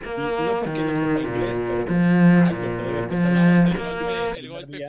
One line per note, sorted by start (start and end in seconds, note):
0.04 0.65 A#3
0.65 1.24 D#3
1.24 1.86 A#2
1.88 2.50 F3
2.50 3.09 A#2
3.09 3.72 F3
3.77 4.35 A#3